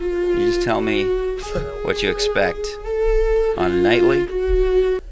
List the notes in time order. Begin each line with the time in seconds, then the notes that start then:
0.00 F4
0.69 F#4
1.41 G#4
2.84 A4
3.56 F4
4.29 F#4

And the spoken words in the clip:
You just tell me what you expect on a nightly.